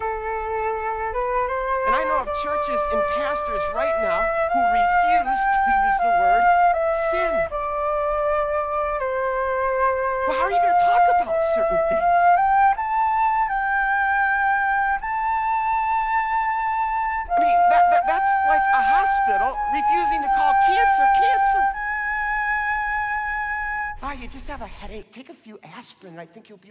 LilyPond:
\new Staff \with { instrumentName = "flute" } { \time 4/4 \tempo 4 = 80 a'4. b'8 c''4 d''4~ | d''4 e''4 f''4 g''4 | f''4 e''4 d''2 | c''2 f''4 e''4 |
f''8 g''8 a''4 g''2 | a''2. f''4 | g''2 gis''4 g''4~ | g''4 gis''2. | }